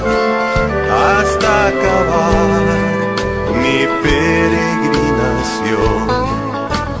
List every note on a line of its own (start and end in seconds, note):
0.00 0.68 A3
0.00 0.70 A4
0.00 0.70 C5
0.00 0.68 F5
0.68 1.38 B3
0.68 3.49 G4
0.68 1.38 D5
0.68 1.73 D5
1.41 2.08 C4
1.41 2.10 E5
1.73 2.08 C5
2.08 3.48 G3
2.08 4.00 B4
2.08 3.50 D5
3.49 4.20 G#3
3.49 6.10 E4
3.49 4.02 E5
4.02 6.12 A4
4.02 6.11 C#5
4.20 6.12 A3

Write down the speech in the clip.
hasta acabar mi peregrinación.